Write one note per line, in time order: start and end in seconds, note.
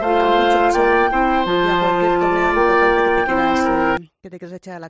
0.00 0.72 A3
0.00 1.09 F4
0.00 0.72 C5
0.00 0.72 F5
0.72 1.09 A#3
0.72 1.09 D5
0.72 1.45 G5
1.09 1.45 C4
1.09 1.45 E4
1.09 2.19 C5
1.45 2.53 F3
1.45 3.26 F4
1.45 2.54 A5
2.19 3.27 D5
2.54 3.26 A#3
2.54 3.97 G5
3.26 3.97 C4
3.26 3.97 E4
3.26 3.63 C5
3.64 3.97 A#4